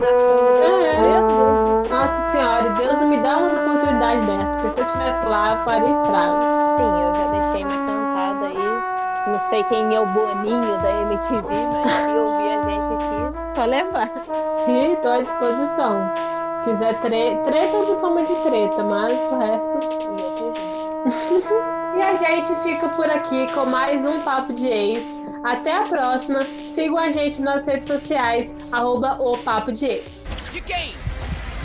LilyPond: \new Staff \with { instrumentName = "trombone" } { \time 4/4 \tempo 4 = 63 b4 a4 e'4 d'4~ | d'4 e'4 d'2 | cis'4 fis'2 e'4 | d'2 e'4 dis'4 |
e'2 dis'2~ | dis'2~ dis'8 e'4.~ | e'4. d'2~ d'8~ | d'1 | }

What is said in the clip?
na cama. Daí, é. Meu Deus do céu. Nossa senhora, Deus não me dá uma oportunidade dessa, porque se eu tivesse lá, eu faria estrago sim, eu já deixei minha cantada aí. Não sei quem é o Boninho da MTV, mas se ouvir a gente aqui, só levar. E tô à disposição. Se quiser tre treta, eu sou de treta, mas o resto. E eu tô junto. E a gente fica por aqui com mais um Papo de Ex. Até a próxima. Sigam a gente nas redes sociais, arroba o Papo de Ex. De quem?